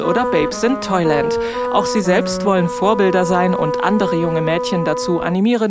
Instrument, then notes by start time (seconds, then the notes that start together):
bassoon
0.01 B3
0.51 G#3
1.02 A#3
1.52 B3
2.02 F#3
2.54 B3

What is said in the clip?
oder Babes in Toyland. Auch sie selbst wollen Vorbilder sein und andere junge Mädchen dazu animieren,